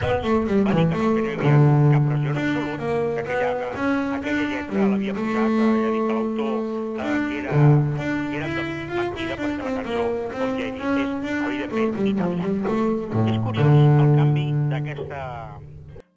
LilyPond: \new Staff \with { instrumentName = "double bass" } { \time 4/4 \tempo 4 = 128 b8 a8 g8 e8 a4 d4~ | d4 d'4 ais4 b4 | cis'4 d'4 g4 a4~ | a2. d'4 |
d4 d'4 e'4 f'8 e'8 | d'8 c'8 ais4 c'4 cis'4 | d'4 a8 g8 f8 g8 a4 | a,4 d2. | }